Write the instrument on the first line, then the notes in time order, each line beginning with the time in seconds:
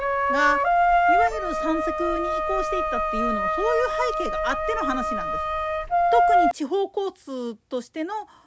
flute
0.00 C#5
0.64 F5
1.30 D#5
5.89 F5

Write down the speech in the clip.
がいわゆる三石に移行していったっていうのもそういう背景があっての話なんです。特に地方交通としての